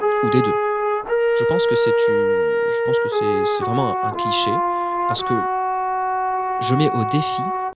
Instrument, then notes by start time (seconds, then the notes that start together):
trombone
0.00 G#4
1.08 A#4
3.11 G#4
3.61 F#4
4.13 F4
5.17 F#4